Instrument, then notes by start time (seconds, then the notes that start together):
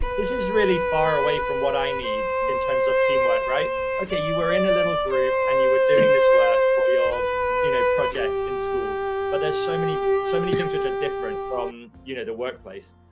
violin
0.01 B4
2.02 C5
4.09 D5
5.10 C5
7.11 B4
8.16 G4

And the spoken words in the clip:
This is really far away from what I need in terms of teamwork, right? Okay, you were in a little group and you were doing this work for your, you know, project in school. But there's so many so many things which are different from you know the workplace.